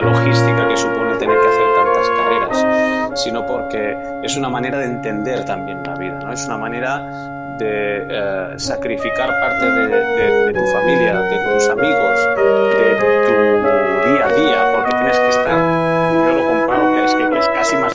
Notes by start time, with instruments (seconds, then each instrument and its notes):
0.00 tuba A#2, trombone C#4, horn F4, trumpet A#4
0.61 tuba A#3
1.22 tuba A3, trombone F4, horn C5, trumpet C5
1.83 tuba A#3, trumpet C#5
2.16 horn A#4
2.45 tuba C4, trombone D#4, horn G#4, trumpet D#5
3.08 tuba C#4, trombone C#4, trumpet F5
4.32 tuba C#3
8.64 tuba C#4
8.99 trumpet D#5
9.27 trumpet F5
9.59 tuba C4
9.89 tuba A#3, horn A#4, trumpet F#5
10.20 tuba G#3
10.53 tuba F#3, horn B4, trumpet G#5
10.83 tuba F3
11.11 tuba F#3, horn A#4, trumpet F#5
11.44 tuba G#3, horn C5
11.74 tuba A#3, horn C#5, trumpet F5
12.35 tuba G3, trombone A#4, trumpet D#5
12.98 tuba G#3, trombone G#4, horn C5
13.60 tuba C#4, horn C#5, trumpet E5
14.23 tuba A#3, trombone F#4, trumpet F#5
14.84 tuba B3, horn B4, trumpet D#5
15.46 tuba E3, trombone E4, trumpet G#5
16.09 tuba E4
16.70 tuba D#4, trombone F#4, trumpet F#5
17.31 tuba C#4, trombone E4, trumpet E5
17.63 horn A#4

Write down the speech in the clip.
logística que supone tener que hacer tantas carreras, sino porque es una manera de entender también la vida, ¿no? Es una manera de eh, sacrificar parte de tu familia, de tus amigos, de tu día a día, porque tienes que estar, yo lo comparo, que es que, es casi más